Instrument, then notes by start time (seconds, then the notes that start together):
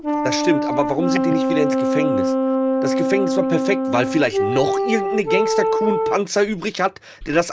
saxophone
0.00 D4
0.95 C4
4.29 G4
5.23 A4